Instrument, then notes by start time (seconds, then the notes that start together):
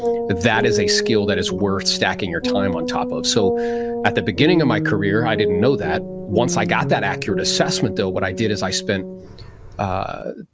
tuba
0.00 A#3
0.54 G#3
1.48 F#3
2.42 B3
3.37 A#3
4.36 D#3
5.32 G#3
5.83 F#3
6.30 F3
6.79 C#3
7.28 F#3